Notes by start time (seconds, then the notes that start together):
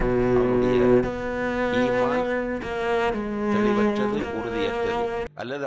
0.00 B2
1.03 B3
2.62 A#3
3.13 G#3
4.23 A#3